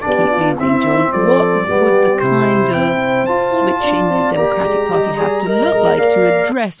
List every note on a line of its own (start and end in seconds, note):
0.00 0.58 B3
0.00 0.55 D4
0.00 0.30 G4
0.00 0.54 D5
0.30 0.57 F4
0.57 1.12 C4
0.57 1.67 C4
0.57 1.11 E4
0.57 1.12 E5
1.12 1.66 F3
1.12 1.64 A4
1.12 2.19 D5
1.64 2.21 G3
1.64 2.21 B3
1.64 2.72 G4
2.19 2.75 C3
2.19 3.27 E4
2.19 2.73 C5
2.73 3.28 C4
2.73 3.79 C5
2.73 3.25 G5
3.25 4.36 F4
3.25 3.51 F4
3.25 4.33 A5
3.51 3.78 E4
3.79 4.09 D4
3.79 4.87 D5
4.09 4.35 C4
4.35 4.62 A#3
4.35 5.16 G4
4.35 5.97 A#5
4.64 4.90 G#3
4.90 5.71 G3
4.90 5.17 D#5
5.16 5.43 G#4
5.16 5.44 D5
5.45 6.52 A#4
5.45 5.98 D#5
5.73 5.98 G#3
5.97 6.52 A#3
5.97 6.52 D5
5.97 6.51 F5